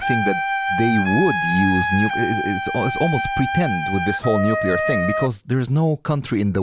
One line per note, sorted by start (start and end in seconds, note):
0.00 1.05 G5
1.05 2.10 G#5
2.10 4.20 G5
4.22 5.27 D#5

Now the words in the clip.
think that they would use nuclear. It's, it's almost pretend with this whole nuclear thing because there's no country in the